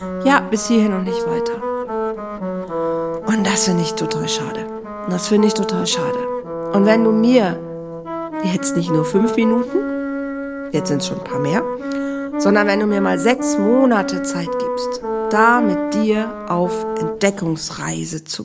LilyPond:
\new Staff \with { instrumentName = "bassoon" } { \time 4/4 \tempo 4 = 112 fis4 gis4 ais4 b8 a8 | gis8 fis8 e4 a2~ | a4 gis4 a4 b4 | e2. e'8 dis'8 |
cis'8 b8 a8 b8 cis'2 | fis4 b4 cis'4 d'4 | cis'4 d'4 cis'4 b4 | a4 d'4 gis4 a4 | }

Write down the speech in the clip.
ja, bis hierhin und nicht weiter. Und das finde ich total schade. Und das finde ich total schade. Und wenn du mir jetzt nicht nur fünf Minuten, jetzt sind es schon ein paar mehr, sondern wenn du mir mal sechs Monate Zeit gibst, da mit dir auf Entdeckungsreise zu